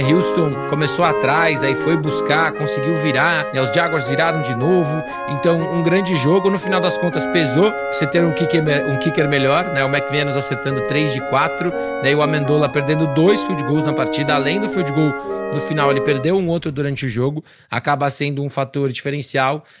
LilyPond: <<
  \new Staff \with { instrumentName = "trumpet" } { \time 4/4 \tempo 4 = 118 gis'4. ais'8 c''4 ais'4 | gis'4 dis''2 f''4 | fis''4 gis''2 ais''4~ | ais''4 gis''4 fis''4 f''4 |
fis''4 gis''4 f''2~ | f''4 dis''4 f''4 fis''4 | gis''2. fis''4~ | fis''4 f''4 dis''2 | }
  \new Staff \with { instrumentName = "horn" } { \time 4/4 dis'4 f'8 g'8 gis'4 g'4 | dis'4 c''2 cis''4~ | cis''4 dis''4 cis''2~ | cis''4 c''4 dis''4 cis''4~ |
cis''4 dis''4 cis''2~ | cis''4 c''4 cis''2 | dis''4 cis''4 b'8 ais'4. | gis'2 ais'4 gis'4 | }
  \new Staff \with { instrumentName = "trombone" } { \time 4/4 c'4 cis'4 dis'4. cis'8 | c'4 gis'2. | fis'2 f'4 fis'4 | f'4 dis'4 gis'2 |
ais'4 gis'2.~ | gis'2. cis'4 | gis'8 fis'8 e'4 f'4 dis'4~ | dis'4 cis'2 c'4 | }
  \new Staff \with { instrumentName = "tuba" } { \time 4/4 gis4 cis4 gis4 dis4 | gis2. cis'4 | ais4 b4 cis'4 fis4~ | fis4 gis4 c'4 cis'4 |
c'8 ais8 c'4 cis'2~ | cis'4 gis4 cis'4 ais4 | c'4 cis'4 d'4 dis'4 | c'4 cis'4 g4 gis4 | }
>>